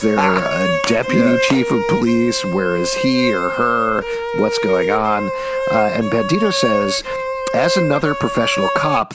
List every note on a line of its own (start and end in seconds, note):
0.00 1.00 C#5
1.02 1.52 C5
1.53 2.03 A#4
2.05 4.00 C5
4.00 5.00 A#4
5.04 6.00 C5
6.00 7.00 C#5
7.03 8.01 C5
8.01 9.01 C#5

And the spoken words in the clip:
there a deputy Yeah. chief of police? Where is he or her? What's going on? Uh, and Bandito says, As another professional cop,